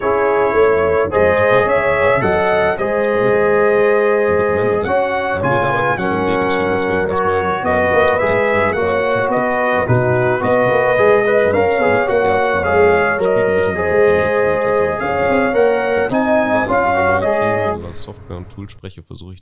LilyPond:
<<
  \new Staff \with { instrumentName = "trumpet" } { \time 4/4 \tempo 4 = 108 cis''2 dis''4 e''4 | fis''4 dis''2.~ | dis''8. fis''4 gis''4 fis''4~ fis''16~ | fis''8. cis''4 dis''4 e''4 fis''16~ |
fis''8. dis''4 b'4 dis''4~ dis''16~ | dis''8. f''4 fis''4 f''4 dis''16~ | dis''2. f''4 | fis''4 gis''4 f''4 dis''4 | }
  \new Staff \with { instrumentName = "horn" } { \time 4/4 gis'4 cis''4 c''4 cis''4 | dis''4 c''2.~ | c''8. cis''4. b'8 ais'4~ ais'16~ | ais'4.~ ais'16 b'2 cis''16~ |
cis''8. b'4 fis'4 b'4~ b'16~ | b'16 dis''8 cis''2.~ cis''16~ | cis''8. c''2~ c''16 cis''4~ | cis''4 dis''4 cis''2 | }
  \new Staff \with { instrumentName = "trombone" } { \time 4/4 e'2 gis'2 | a'4 gis'2.~ | gis'8. fis'4 f'4 cis'4~ cis'16~ | cis'8. fis'2 gis'4 fis'16~ |
fis'4.~ fis'16 dis'4 fis'4 gis'16~ | gis'16 b'8 ais'8 gis'8 fis'4 gis'4 ais'16~ | ais'8. gis'2.~ gis'16 | ais'4 dis'4 f'8 fis'8 gis'4 | }
  \new Staff \with { instrumentName = "tuba" } { \time 4/4 cis'4 a4 gis4 cis'4 | fis4 gis2.~ | gis8. cis'4 cis4 fis4~ fis16~ | fis4.~ fis16 b8 ais8 gis4 ais16~ |
ais8. b4 b,4 b8 ais8 gis16~ | gis8. cis'8 b8 ais4 gis4 fis16~ | fis4 gis2 cis'8 c'8 | ais4 c'4 cis'4 gis4 | }
>>